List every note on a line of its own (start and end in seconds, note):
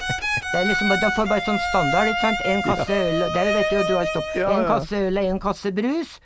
0.00 0.21 F#5
0.21 0.41 G#5
0.41 1.24 F#5
1.25 2.87 F5
2.87 4.51 D#5